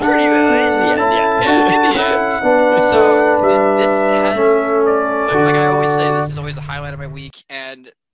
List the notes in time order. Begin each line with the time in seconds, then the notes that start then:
0.00 D4 A4 F#5
0.48 B3
0.95 C#4 E4 A5
1.45 D4 F#4
1.92 C#4 E4 F#5
2.42 B3 D4 B4
2.91 A3
3.41 G3 E5
4.33 A3 C#4 A4
4.85 D5
5.31 D3 F#4